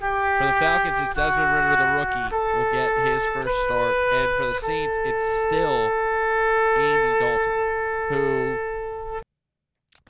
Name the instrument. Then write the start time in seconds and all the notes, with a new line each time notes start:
oboe
0.00 G4
1.14 F#4
2.31 A4
3.45 B4
4.62 A4